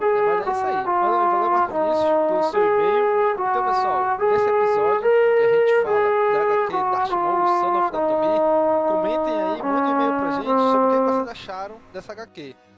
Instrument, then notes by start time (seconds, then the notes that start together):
trombone
0.00 G#4
0.45 F#4
0.86 F4
1.70 D#4
2.53 G#4
3.37 F#4
4.19 G#4
5.02 A#4
5.86 G#4
6.72 F#4
7.09 F4
7.92 D#4
9.62 C#4
10.44 C4